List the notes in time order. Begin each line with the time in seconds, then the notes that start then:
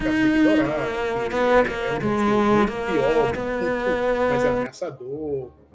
0.00 D#4
0.65 A#3
1.31 B3
1.67 A#3
2.01 G#3
2.68 A#3
3.35 B3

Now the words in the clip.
caso de Ghidorah, que é, é um monstro muito pior, muito mais ameaçador,